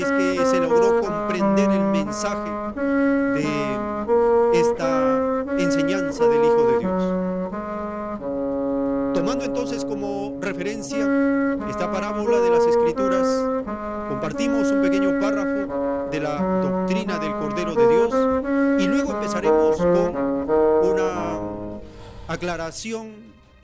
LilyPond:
\new Staff \with { instrumentName = "bassoon" } { \time 4/4 \tempo 4 = 88 cis'8 c'8 ais8 gis8 g4 gis4 | cis'4 gis4 ais4 c'4 | cis'4 ais4 fis4 gis4 | cis1 |
cis'4 gis4 ais4 c'4 | gis4 cis'2 cis4 | fis4 gis4 ais8 c'8 cis'4 | gis8 dis8 f8 cis8 dis4 gis,4 | }